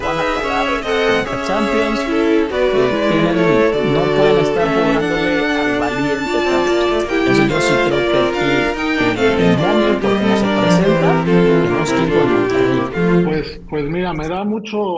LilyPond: <<
  \new Staff \with { instrumentName = "violin" } { \time 4/4 \tempo 4 = 144 e''2 fis''4 e''4~ | e''2 d''2 | cis''4 d''2 e''4 | fis''2 a''2~ |
a''4 g''4 f''4 d''4 | f''4 g''4 f''8 dis''8 d''4 | dis''4 d''4 c''8 ais'8 a'4 | ais'4 a'8 g'4. f'4 | }
  \new Staff \with { instrumentName = "violin" } { \time 4/4 b'4 cis''4 dis''4 cis''4~ | cis''4 a'4 b'2 | a'1~ | a'2. d''4~ |
d''4 g'4 c''4 ais'4~ | ais'2 a'4 f'4 | g'8 a'8 ais'4 g'4 f'4~ | f'8 e'8 f'4 e'4 f'4 | }
  \new Staff \with { instrumentName = "viola" } { \time 4/4 gis'2 a'4 gis'4~ | gis'4 e'4 fis'4 e'4~ | e'4 fis'2 cis'4 | d'2. f'4~ |
f'4 e'4 f'2~ | f'4 dis'8 d'8 c'4 d'8 c'8 | ais8 c'8 d'4 g8 c'4. | ais8 c'8 d'4 c'8 ais8 a4 | }
  \new Staff \with { instrumentName = "cello" } { \time 4/4 e'8 dis'8 cis'4 c'4 cis'4~ | cis'2 b8 a8 gis4 | a4 d2 a4 | d'2.~ d'8 c'8 |
ais8 a8 ais8 g8 a4 ais8 c'8 | d'4 dis'4 a8 f8 ais8 gis8 | g4. f8 e4 f8 e8 | d8 c8 ais,4 c4 f4 | }
>>